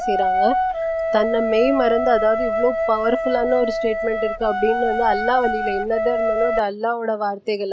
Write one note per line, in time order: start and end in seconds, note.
0.00 0.73 F#5
0.73 4.38 E5
4.39 5.85 F#5
5.89 6.59 E5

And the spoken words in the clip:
செய்கிறாங்க தன்னை மெய் மறந்து அதாவது இவ்வளோ பவர்ஃபுல்லான ஒரு ஸ்டேட்மெண்ட் இருக்குது அப்படின்னு வந்து அல்லா வழியில் என்னதான் இருந்தாலும் அது அல்லாவோட வார்த்தைகள்.